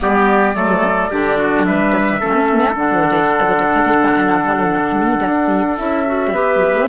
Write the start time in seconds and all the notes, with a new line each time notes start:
0.00 G3 B3 G4 D5
0.54 F#3 A3 A4
1.10 D3 D4 G4
1.37 F#4
1.64 G3 B4 E5
2.19 A3 C#4 A4
2.75 D3 D4 F#5
5.25 D4
5.77 C#4 E4 E5
6.06 F#4
6.31 B3 G4 B4